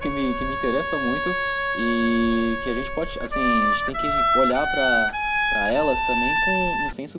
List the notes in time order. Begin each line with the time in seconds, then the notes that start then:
0.00 C#5
3.30 D5
3.93 E5
4.54 F#5
5.12 G#5
5.74 A5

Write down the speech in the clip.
que me, que me interessa muito e que a gente pode, assim, a gente tem que olhar para para elas também com um senso